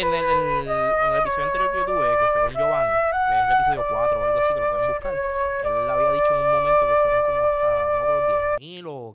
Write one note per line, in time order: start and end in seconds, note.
0.01 0.63 B4
0.66 1.25 D#5
1.25 1.86 C#5
1.86 2.49 D5
2.54 3.12 E5
3.12 3.74 F#5
3.75 5.00 D5
5.02 5.63 C#5
5.63 8.58 D5